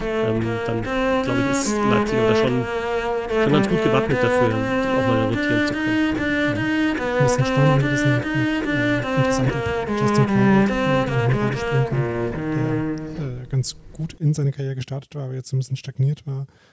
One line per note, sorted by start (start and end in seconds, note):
0.00 0.41 A3
0.42 0.83 A#3
0.85 1.25 C4
1.25 1.65 C#4
1.65 2.06 G#3
2.07 2.48 A3
2.48 3.29 A#3
3.29 3.49 A3
3.50 3.69 G3
3.69 4.10 A3
4.11 4.51 B3
4.51 5.33 C4
5.33 5.73 D4
5.73 6.14 D#4
6.18 6.55 D4
6.55 6.97 D#4
6.98 7.39 B3
7.39 7.80 C4
7.80 8.22 D4
8.22 8.63 D#4
8.64 9.02 D4
9.02 9.44 C4
9.49 9.87 A#3
9.87 10.27 G#3
10.27 10.68 G3
10.68 11.08 C4
11.08 11.28 A#3
11.32 11.52 G#3
11.53 11.91 A#3
11.91 12.33 A#2
12.33 13.15 D#3